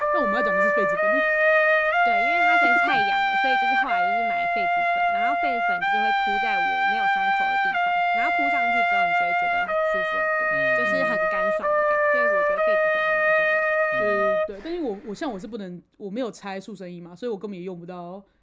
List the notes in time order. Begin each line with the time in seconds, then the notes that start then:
0.00 D5
0.96 D#5
1.92 F5
2.88 G5
3.88 F5
5.81 G5
7.73 F5
9.67 D#5
11.62 D5
12.57 D#5